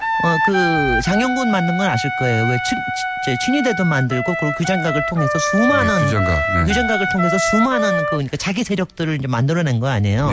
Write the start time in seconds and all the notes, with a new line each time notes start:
0.00 A5
0.52 G5
1.04 F#5
4.09 E5
4.63 F#5
4.86 E5
5.16 D5
6.14 E5
6.68 F#5
7.18 E5
7.71 D5